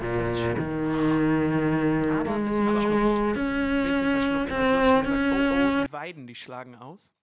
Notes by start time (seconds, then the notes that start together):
0.00 A#2
0.58 D#3
2.26 G#3
3.35 C#4
4.50 C4
5.04 C#4